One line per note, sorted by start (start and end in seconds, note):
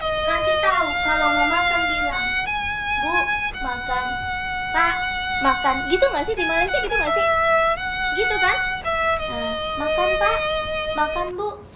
0.00 0.71 D#5
0.71 2.12 F5
2.12 2.45 F#5
2.45 3.51 G#5
3.53 6.36 F#5
6.36 6.67 G#5
6.67 6.85 F#5
6.89 7.06 G#5
7.06 7.76 E5
7.76 8.82 F#5
8.84 9.19 E5
9.19 11.30 D#5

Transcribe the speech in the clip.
kasih tahu kalau mau makan bilang bu makan. Pak makan. Gitu nggak sih? Di Malaysia gitu nggak sih? Gitu kan? Nah, makan pak. Makan bu.